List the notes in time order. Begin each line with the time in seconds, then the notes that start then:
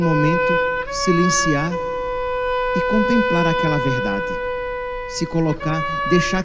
0.00 B4
0.86 C#5
1.70 B4
5.59 C#5